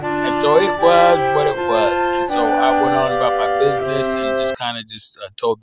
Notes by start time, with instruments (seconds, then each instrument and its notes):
0.00 double bass D4, clarinet F4 D5, flute A5
0.78 double bass E4, clarinet G4, flute G5
1.16 clarinet C5
1.54 clarinet F4, double bass F4, flute A5
2.27 double bass B3, clarinet D4 D5, flute G5
3.05 clarinet G4, flute F5
3.79 double bass C4, clarinet C5, flute E5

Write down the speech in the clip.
And so it was what it was. And so I went on about my business and just kind of just uh, told